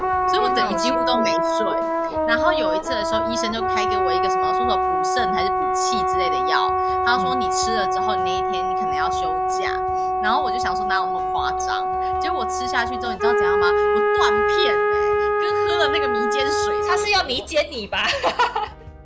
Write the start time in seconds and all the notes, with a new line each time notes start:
0.00 F#4
0.69 E4
2.12 D#4
2.83 E4
3.56 F#4
13.19 G#4